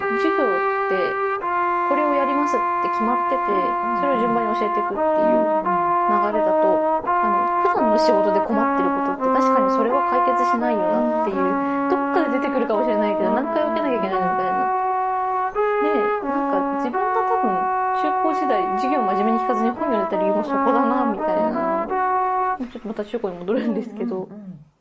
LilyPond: \new Staff \with { instrumentName = "trombone" } { \time 4/4 \tempo 4 = 85 g'2 f'2~ | f'2. dis'4 | f'4 dis'4 f'4 dis'4 | cis'4 c'4 f'4 dis'4 |
cis'2 dis'4 e'4 | fis'2 gis'4 cis'4 | fis'1 | e'8 dis'8 cis'4 dis'8 e'8 fis'4 | }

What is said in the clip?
授業って、これをやりますって決まっててそれを順番に教えていくっていう流れだと、あの、普段の仕事で困ってることって確かにそれは解決しないよなっていう、どっかで出てくるかもしれないけど、うん。何回受けなきゃいけないのみたいな。で、なんか自分が多分、中高時代、授業真面目に聞かずに本読んでた理由もそこだな、みたいな。ちょっとまた中高に戻るんですけど、